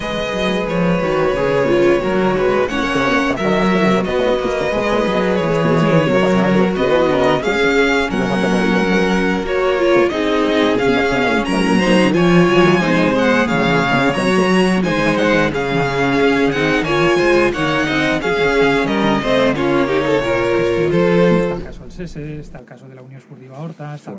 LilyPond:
<<
  \new Staff \with { instrumentName = "violin" } { \time 4/4 \tempo 4 = 89 dis''4 cis''2. | fis''4 e''4 dis''2 | cis''2 dis''4 f''4 | fis''2 cis''4 dis''4 |
f''4 ais''4 gis''4. fis''8 | f''4 ais''4 gis''8 fis''8 f''4~ | f''8 fis''8 gis''4 fis''4 f''4 | dis''4 cis''2 c''4 | }
  \new Staff \with { instrumentName = "violin" } { \time 4/4 b'2. ais'8 b'8 | cis''4 ais'4 b'2~ | b'4 ais'4 b'8 ais'8 gis'4 | ais'2. gis'4~ |
gis'4 ais'8 c''8 cis''4 c''4 | cis''2 c''4 gis'4~ | gis'4 cis''8 c''8 cis''8 dis''8 gis'4 | ais'8 c''8 f'8 g'16 a'16 ais'4 a'4 | }
  \new Staff \with { instrumentName = "viola" } { \time 4/4 gis'4. fis'8 gis'8 f'8 fis'4 | cis'4 fis'2 gis'4~ | gis'4 fis'2 cis'4~ | cis'2 fis'8 f'8 dis'4 |
cis'4. dis'8 f'4 dis'8 gis'8~ | gis'4 fis'4 dis'4 cis'4~ | cis'8 dis'8 f'4 dis'4 cis'4~ | cis'8 c'8 cis'8 dis'8 f'2 | }
  \new Staff \with { instrumentName = "cello" } { \time 4/4 gis8 fis8 f8 dis8 cis4 fis8 gis8 | ais4 fis4 b8 ais8 gis8 fis8 | e4 fis4 b4 cis'4 | fis2 ais4 c'4 |
cis'4 fis4 f8 fis8 gis4 | cis4 fis4 gis4 cis4 | cis'8 c'8 ais8 gis8 ais8 c'8 cis'4 | g8 a8 ais4 ais,4 f4 | }
>>